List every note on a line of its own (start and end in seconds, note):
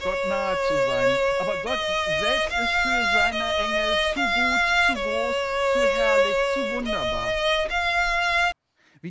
0.00 1.66 C#5
1.66 2.49 D#5
2.50 3.31 F5
3.31 4.15 D#5
4.16 4.95 F5
4.95 6.82 C#5
6.85 7.68 D#5
7.69 8.52 F5